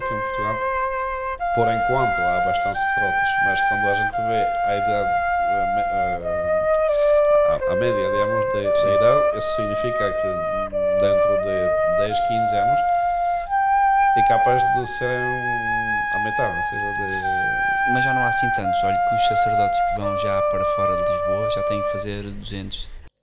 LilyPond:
\new Staff \with { instrumentName = "flute" } { \time 4/4 \tempo 4 = 87 c''2 f''2 | g''2 f''2~ | f''4 dis''4 d''4 c''4~ | c''8 d''4 dis''2 d''8~ |
d''8 dis''4 f''2 g''8~ | g''4. gis''2~ gis''8~ | gis''4 g''2 f''4~ | f''4 d''2. | }